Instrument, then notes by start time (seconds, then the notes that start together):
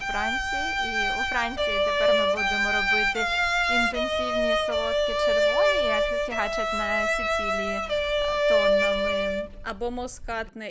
violin
0.00 G5
1.57 D5
2.36 G5
3.14 F5
3.93 D#5
4.71 D5
6.31 E5
7.89 D5